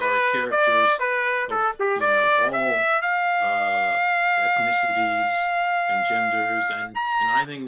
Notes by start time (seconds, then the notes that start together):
0.00 B4
0.50 D5
0.99 B4
1.50 A4
1.79 G4
2.00 D5
2.52 E5
3.01 F5
6.94 A#5